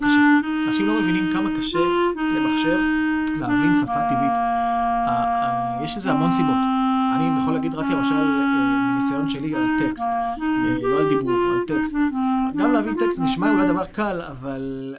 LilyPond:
\new Staff \with { instrumentName = "clarinet" } { \time 4/4 \tempo 4 = 139 d'4 dis'2. | f'4 dis'2. | d'4 ais2.~ | ais2 c'2~ |
c'2 cis'2~ | cis'2 dis'4 ais4 | dis'4 g'4 f'4 dis'8 d'8 | c'4 d'8. dis'16 f'8 c'8 d'4 | }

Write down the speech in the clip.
קשה. אנשים לא מבינים כמה קשה למחשב להבין שפה טבעית. יש לזה המון סיבות. אני יכול להגיד רק למשל uh, מניסיון שלי על טקסט, mm-hmm. לא על דיבור, על טקסט. גם להבין טקסט נשמע אולי דבר קל, אבל